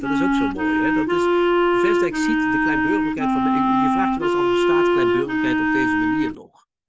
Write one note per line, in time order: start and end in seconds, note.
0.00 0.53 C#4
0.55 1.06 D#4
1.06 2.10 F4
2.10 3.15 D#4
3.17 4.20 C4
4.20 5.25 F4
5.25 6.31 D#4